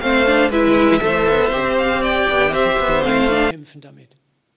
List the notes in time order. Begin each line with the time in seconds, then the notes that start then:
0.00 A3 C4 C5 F5
0.26 D4
0.49 G#3 E4 B4 E5
1.00 A3 A4 C5
1.28 B3
1.51 C4 G4
1.77 F5
2.02 D5 G5
2.30 B3
2.51 C4 C5 E5
2.79 B3
3.03 A3 C4 F5
3.29 D4